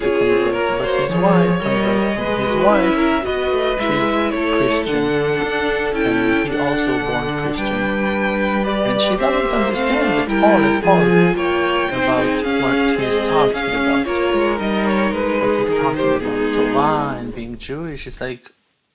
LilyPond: <<
  \new Staff \with { instrumentName = "violin" } { \time 4/4 \tempo 4 = 111 cis''2. dis''4~ | dis''4 e''4 dis''4 e''4 | cis''4 fis''2 g''4 | fis''2 g''2 |
d''4 e''4 f''4 g''4 | gis''4 g''2 f''4 | dis''4 f''4 cis''4 dis''8 cis''8 | b'4 ais'8 c''8 gis'2 | }
  \new Staff \with { instrumentName = "violin" } { \time 4/4 gis'4 ais'8 c''8 cis''2 | b'4. ais'8 b'2 | a'1~ | a'2 b'2~ |
b'4 c''2 ais'4 | gis'4 cis''4 c''8 gis'4.~ | gis'2 ais'2~ | ais'8 gis'4 g'8 dis'2 | }
  \new Staff \with { instrumentName = "viola" } { \time 4/4 f'4. fis'8 gis'4 ais'4 | gis'8 fis'8 e'4 fis'4 e'4~ | e'4 d'2 e'4 | d'1 |
g'2 c'8 d'8 e'4 | f'2 dis'4 cis'4 | gis4 cis'4 f'4 dis'4~ | dis'2 b2 | }
  \new Staff \with { instrumentName = "cello" } { \time 4/4 cis'8 c'8 ais4 f4 g4 | gis4 cis'4 b8 a8 gis4 | a4 d4 d'4 cis'4 | d'4 d4 g2~ |
g4 c'8 ais8 a4 g4 | f4 ais4 c'4 cis'4 | c'4 cis'4 ais8 gis8 g4 | gis4 dis4 gis2 | }
>>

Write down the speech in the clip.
to convert, but his wife convert and his wife, she's Christian, and he also born Christian, and she doesn't understand at all, at all, about what he's talking about what he's talking about Torah and being Jewish. It's like